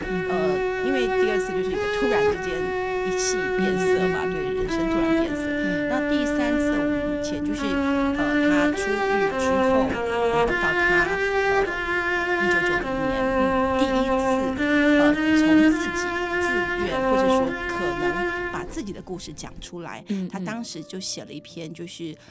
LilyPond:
\new Staff \with { instrumentName = "cello" } { \time 4/4 \tempo 4 = 103 fis'2. gis'4 | fis'1 | e'4 d'2.~ | d'4 cis'4 d'4 g'4 |
c'4 ais4 f'4 g'4 | f'2 c'2~ | c'4 d'4 dis'4 f'4~ | f'4 c'4 f'2 | }